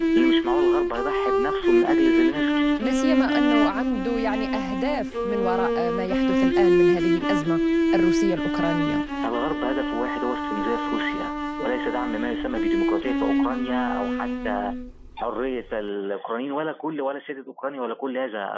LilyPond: \new Staff \with { instrumentName = "viola" } { \time 4/4 \tempo 4 = 129 e'4 f'4 g'4. f'8 | e'4 d'4 c'4 d'4 | c'2. ais4~ | ais4 c'4 f'4 e'8 d'8 |
e'2 d'4. cis'8 | d'1~ | d'2. e'4 | cis'4 b2. | }